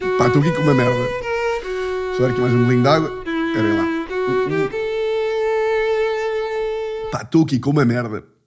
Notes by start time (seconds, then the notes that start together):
0.01 F#4
0.41 B4
1.21 A#4
1.63 F#4
3.25 E4
4.09 F#4
4.50 G4
4.71 A4